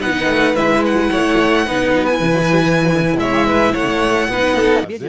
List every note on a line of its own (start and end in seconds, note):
0.00 0.26 B3
0.00 0.56 D#4
0.00 1.11 B4
0.00 0.55 F#5
0.26 0.54 A3
0.54 1.10 G#3
0.54 1.67 E4
0.54 0.83 E5
0.85 2.05 F#5
1.11 1.67 A3
1.11 1.65 C#5
1.65 2.19 B3
1.65 2.09 D#4
1.65 3.18 B4
2.05 4.31 E4
2.05 3.16 G#5
2.19 3.16 E3
3.17 3.73 G#3
3.17 3.46 C#5
3.17 3.74 E5
3.46 3.72 B4
3.72 4.28 A3
3.72 4.28 C#5
3.72 4.84 F#5
4.28 4.84 B3
4.28 4.84 D#4
4.28 4.55 B4
4.55 4.83 A4